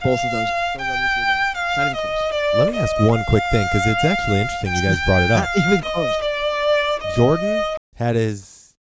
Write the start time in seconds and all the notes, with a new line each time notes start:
0.00 F5
0.78 G5
1.54 F5
1.93 D#5
2.31 D5
2.73 D#5
3.11 F5
4.65 G5
5.42 F5
5.82 D#5
6.21 D5
7.00 D#5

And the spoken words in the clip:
both of those those other three guys. It's not even close. let me ask one quick thing because it's actually interesting you guys brought it up. Not even close. Jordan had his